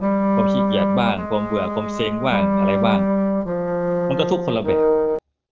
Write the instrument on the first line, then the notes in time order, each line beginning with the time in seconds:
bassoon
0.00 G3
1.15 G#3
2.29 G3
3.44 F3
4.63 D#3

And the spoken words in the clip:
ความขี้เกียจบ้าง ความเบื่อความเซ็งบ้างอะไรบ้างมันก็ทุกคนละแบบ